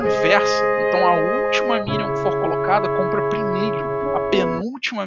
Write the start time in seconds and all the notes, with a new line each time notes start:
0.00 G#3 G#4 C5 D#5
1.87 C#3 E4 G#4 C#5
4.02 C#4
4.32 B3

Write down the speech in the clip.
inversa. Então a última minion que for colocada compra primeiro. A penúltima